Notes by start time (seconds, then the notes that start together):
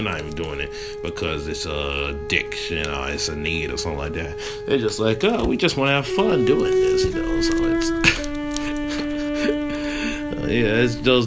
0.00 G#4
6.07 F#4
7.12 E4
8.15 D4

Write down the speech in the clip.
not even doing it because it's a addiction or it's a need or something like that. They're just like, oh, we just want to have fun doing this, you know. So it's. uh, yeah, it's those